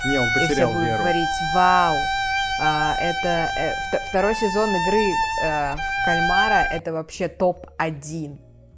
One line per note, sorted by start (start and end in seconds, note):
0.00 0.51 F#5
0.51 4.16 G5
4.18 5.74 A5
5.77 6.79 G5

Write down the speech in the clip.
Не, он и все потерял будут веру. говорить, вау, а, это э, вт- второй сезон игры э, в кальмара это вообще топ-1